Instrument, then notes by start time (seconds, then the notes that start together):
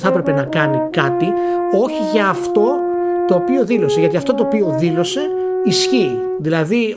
horn
0.01 C4
0.21 C#4
0.47 D#4
0.91 F4
1.82 D#4
2.31 F4
3.68 G#4
4.16 C#4
4.60 D#4
4.85 F4
5.05 F#4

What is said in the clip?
θα έπρεπε να κάνει κάτι, όχι για αυτό το οποίο δήλωσε, γιατί αυτό το οποίο δήλωσε ισχύει. Δηλαδή